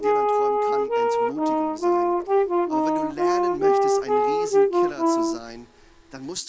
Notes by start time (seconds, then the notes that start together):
0.00 G#4
0.87 A#4
1.34 D#4
1.77 F4
2.26 G4
2.46 F4
2.67 D#4
3.14 F4
3.57 G4
4.05 G#4
4.49 G4
4.68 F4
4.94 E4